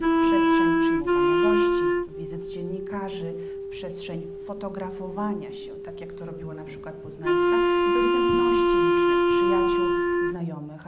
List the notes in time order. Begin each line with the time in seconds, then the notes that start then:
0.00 E4
1.03 F4
2.06 G4
7.23 F4